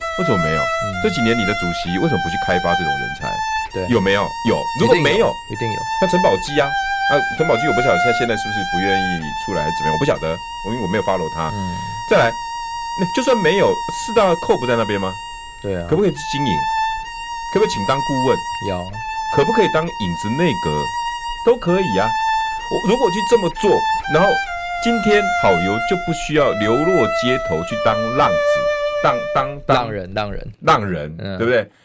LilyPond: \new Staff \with { instrumentName = "violin" } { \time 4/4 \tempo 4 = 65 e''4 f''4 g''4. a''8 | ais''2 a''4 g''4 | f''4 g''4 a''4 ais''4~ | ais''1~ |
ais''4. a''4 ais''4.~ | ais''8 a''4 ais''2 a''8~ | a''8 ais''4 a''8 g''8 f''4.~ | f''8 e''4. d''2 | }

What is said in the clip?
为什么没有？这几年你的主席为什么不去开发这种人才？对，有没有？有，如果没有，一定有。像陈宝基啊，啊，陈宝基我不晓得现在现在是不是不愿意出来还是怎么样？我不晓得，我因为我没有 follow 他。嗯。再来，那就算没有，四大扣不在那边吗？对啊。可不可以去经营？可不可以请当顾问？有。可不可以当影子内阁？都可以啊。我如果去这么做，然后今天好油就不需要流落街头去当浪子，当当当浪人，浪人，浪人，对不对？